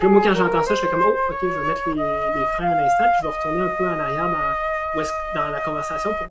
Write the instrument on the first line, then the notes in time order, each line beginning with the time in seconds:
flute
0.00 G#4
0.34 A#4
0.66 C5
1.30 C#5
1.96 D#5
2.61 F5
3.21 D#5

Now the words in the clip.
que là, moi, quand j'entends ça, je fais comme, oh, OK, je vais mettre les, les freins un instant, puis je vais retourner un peu en arrière dans, dans la conversation pour